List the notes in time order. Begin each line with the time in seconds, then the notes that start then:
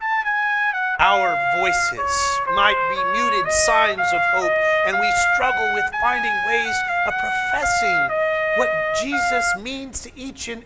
0.00 A5
0.24 G#5
0.72 F#5
1.00 F5
1.96 C#5
2.46 C5
2.95 C#5
3.44 D#5
3.97 F5
4.41 D#5
4.92 F5
5.40 F#5
5.91 G#5
6.64 F#5
6.89 F5
7.09 F#5
7.61 F5
8.08 D#5
9.11 F5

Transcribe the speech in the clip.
our voices might be muted signs of hope, and we struggle with finding ways of professing what Jesus means to each and